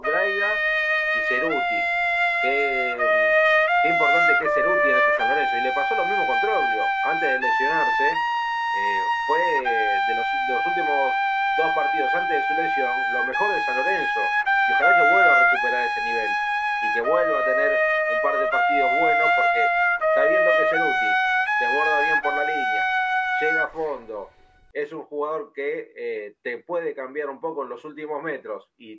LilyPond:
\new Staff \with { instrumentName = "trumpet" } { \time 4/4 \tempo 4 = 81 dis''2 f''2 | dis''4 f''4 d''4 g''4~ | g''2 a''4 ais''4~ | ais''4 g''2.~ |
g''2 gis''4. g''8 | f''4 gis''2 dis''4~ | dis''4 f''2 dis''4 | fis''4 gis''4 fis''2 | }